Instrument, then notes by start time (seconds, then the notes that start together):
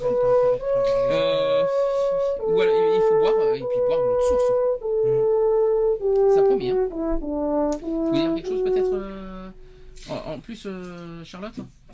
horn
0.00 B4
0.59 C#5
2.39 A4
3.60 B4
4.81 A4
6.00 G4
6.60 F#4
6.90 E4
7.21 D4
7.82 E4
8.43 F#4